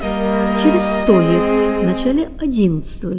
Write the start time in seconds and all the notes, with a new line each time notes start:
0.00 G3 A#3 A#4 D#5
1.06 G#3 C4 G#4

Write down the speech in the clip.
Через сто лет, в начале XI